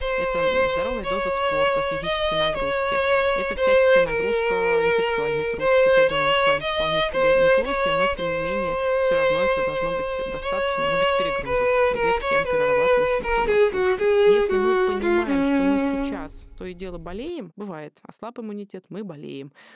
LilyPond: \new Staff \with { instrumentName = "violin" } { \time 4/4 \tempo 4 = 118 c''2 cis''2 | dis''4 cis''2 c''4 | ais'2. c''4 | cis''4 dis''4 c''4 cis''4 |
c''1~ | c''8 cis''2 b'4 ais'8 | cis''8 b'4. ais'8 gis'8 fis'8 gis'8~ | gis'8 fis'4 f'8 cis'2 | }